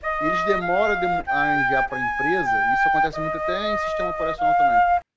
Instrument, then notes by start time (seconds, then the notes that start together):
flute
0.02 D#5
0.60 F5
1.26 G5
1.89 G#5
2.45 G5
3.12 D#5
4.37 F5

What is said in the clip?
E eles demoram a enviar para a empresa, isso acontece muito até em sistema operacional também,